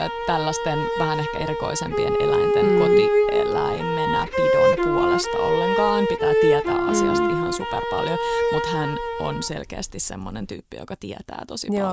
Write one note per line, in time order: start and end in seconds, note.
0.00 1.90 A#4
1.90 3.79 G#4
3.79 4.26 A#4
4.32 4.77 C5
4.77 5.23 F4
5.23 6.18 A#4
6.18 6.64 A4
6.64 7.59 F4
7.59 9.50 A#4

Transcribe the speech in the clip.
tällaisten vähän ehkä erikoisempien eläinten mm. kotieläimenä pidon puolesta ollenkaan. Pitää tietää asiasta mm. ihan super paljon, mutta hän on selkeästi semmoinen tyyppi, joka tietää tosi Joo.